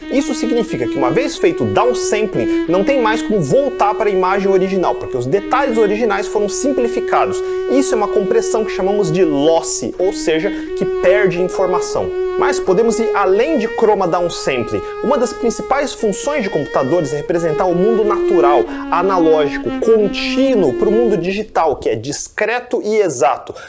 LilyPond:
\new Staff \with { instrumentName = "viola" } { \time 4/4 \tempo 4 = 90 dis'4 e'4 fis'4. e'8 | dis'4 fis'2. | dis'4 fis'2.~ | fis'2. dis'4 |
fis'4 gis'4 fis'4 gis'4 | ais'4 gis'2. | ais'2 gis'8 fis'8 f'4 | cis'4. c'16 ais16 c'4 f'4 | }